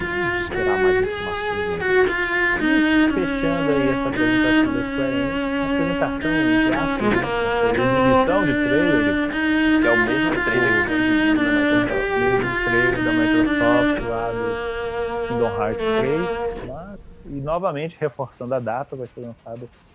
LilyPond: \new Staff \with { instrumentName = "cello" } { \time 4/4 \tempo 4 = 116 f'4 fis'4 gis'4. fis'8 | f'4 dis'4 cis'2 | dis'4 cis'2. | dis'4 cis'8 gis16 f'16 ais4 c'4 |
d'2 dis'4 f'8 dis'8 | f'4 dis'4 d'4 g'4 | f'4 dis'4 d'4 ais4~ | ais2~ ais8 a8 ais4 | }